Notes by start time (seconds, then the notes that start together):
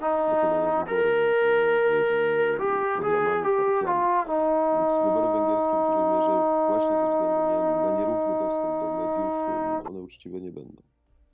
0.00 D#4
0.86 A#4
2.59 G4
3.02 G#4
3.43 G4
3.86 F4
4.26 D#4